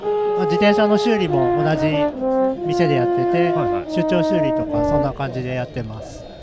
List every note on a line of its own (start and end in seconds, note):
0.01 1.28 G#4
1.28 1.70 F4
1.72 1.91 D#4
1.91 2.12 D4
2.13 2.56 C4
2.56 3.84 F4
3.84 4.67 D#4
4.67 5.10 D4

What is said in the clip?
まあ、自転車の修理も同じ店でやってて、はいはい出張修理とか、そんな感じでやってます。